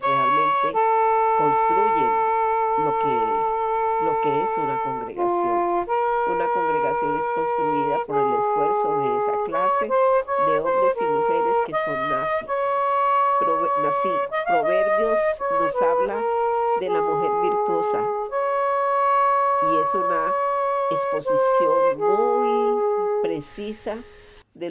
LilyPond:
\new Staff \with { instrumentName = "saxophone" } { \time 4/4 \tempo 4 = 82 cis''4 a'2.~ | a'2. f'4 | ais'2. gis'4~ | gis'4 cis''8 c''8 cis''8 c''8 ais'4 |
dis''4 cis''2~ cis''8 dis''16 f''16 | dis''4 cis''8 b'8 ais'4 gis'4~ | gis'4 cis''2.~ | cis''4 c''4 gis'2 | }